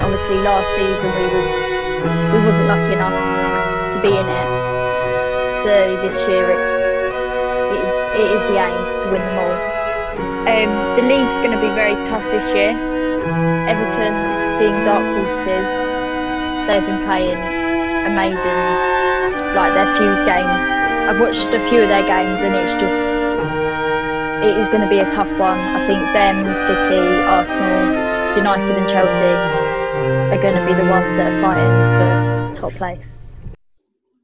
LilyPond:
<<
  \new Staff \with { instrumentName = "violin" } { \time 4/4 \tempo 4 = 59 dis''4 fis''4 e''2 | dis''2 cis''4 dis''4~ | dis''4 e''4 fis''2~ | fis''4 gis''2 fis''4~ |
fis''4 gis''4 a''4 g''4~ | g''4 f''2 g''4~ | g''4 gis''4 g''8 f''8 dis''4 | d''4 c''2 ais'4 | }
  \new Staff \with { instrumentName = "oboe" } { \time 4/4 b'2. ais'4 | b'2 cis''4 b'4~ | b'2 ais'2 | b'1~ |
b'2 c''4 d''4 | g'4 c''4 ais'2~ | ais'4 c''8 d''8 dis''8 d''8 g'8 a'8 | ais'2 a'4 f'4 | }
  \new Staff \with { instrumentName = "cello" } { \time 4/4 gis'4 fis'4 gis'4 cis'8 fis'8~ | fis'1~ | fis'4 gis'4 cis'2 | dis'4 e'2 dis'4~ |
dis'4 e'4 fis'4 d'4 | dis'2 d'4 dis'4~ | dis'2 d'4 dis'8 f'8 | g'2 f'8 dis'8 d'4 | }
  \new Staff \with { instrumentName = "double bass" } { \time 4/4 gis4 dis4 e4 fis4 | b,4 b4 ais4 b4 | ais4 gis4 fis2 | b4 e8 fis8 gis8 a8 b4~ |
b4 e'4 dis'4 b4 | c'8 ais8 gis4 ais4 dis4 | dis'8 d'8 c'4 b4 c'4 | g8 f8 dis8 c8 f4 ais,4 | }
>>